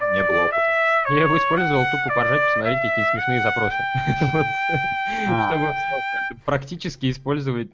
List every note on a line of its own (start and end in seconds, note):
0.00 0.52 D5
0.52 1.05 E5
1.05 1.57 C#5
1.57 2.09 F#5
2.09 2.62 D5
2.64 3.17 E5
3.17 3.70 F#5
3.70 6.36 G5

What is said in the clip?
не было опыта. Я его использовал тупо поржать, посмотреть какие-нибудь смешные запросы. А, чтобы практически использовать.